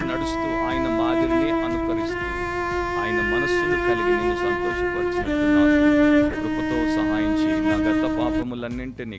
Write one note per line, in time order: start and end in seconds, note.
0.00 2.09 E4
2.09 5.24 F4
5.25 6.30 D4
6.33 8.43 D#4